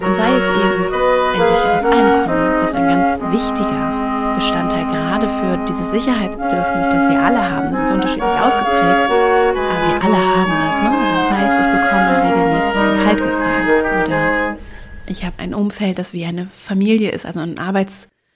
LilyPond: <<
  \new Staff \with { instrumentName = "flute" } { \time 4/4 \tempo 4 = 132 cis''2 dis''4 f''4 | fis''4 dis''4 f''4 dis''4~ | dis''1~ | dis''2 f''2~ |
f''8 fis''8 gis''8 fis''16 gis''16 fis''4 f''4 | fis''4 gis''4 ais''4 gis''4~ | gis''8 fis''8 f''2. | dis''8 cis''8 c''4 ais'4 c''4 | }
  \new Staff \with { instrumentName = "oboe" } { \time 4/4 ais'2 b'2 | ais'4 gis'2.~ | gis'1~ | gis'1~ |
gis'2 cis''2~ | cis''4 b'4 cis''2 | c''4 gis'2 ais'4~ | ais'4. gis'4 g'8 gis'4 | }
  \new Staff \with { instrumentName = "clarinet" } { \time 4/4 fis'2. gis'4 | cis'4 dis'4 cis'4 c'4~ | c'1~ | c'2 cis'2~ |
cis'4 dis'4 ais'4 gis'4 | fis'4. f'8 fis'4 dis'8 cis'8 | dis'4 cis'2. | dis'1 | }
  \new Staff \with { instrumentName = "bassoon" } { \time 4/4 fis2 b4 ais8 gis8 | ais4 c'4 cis'4 gis4~ | gis1~ | gis2 cis'2~ |
cis'4 c'4 ais8 gis8 cis'4 | ais4 gis4 fis4 gis4~ | gis4 cis4 cis'8 c'8 ais8 gis8 | g4 gis4 dis4 gis4 | }
>>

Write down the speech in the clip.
Und sei es eben ein sicheres Einkommen, was ein ganz wichtiger Bestandteil gerade für dieses Sicherheitsbedürfnis, das wir alle haben. Das ist unterschiedlich ausgeprägt, aber wir alle haben das. Ne? Also sei es, ich bekomme regelmäßig ein Gehalt gezahlt oder ich habe ein Umfeld, das wie eine Familie ist, also ein Arbeits